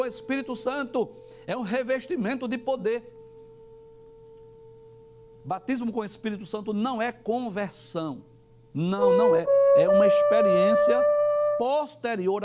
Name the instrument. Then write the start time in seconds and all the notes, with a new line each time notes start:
horn
0.00 A4
8.98 B4
9.44 C#5
9.86 D5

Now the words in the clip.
o Espírito Santo? É um revestimento de poder. Batismo com o Espírito Santo não é conversão. Não, não é. É uma experiência posterior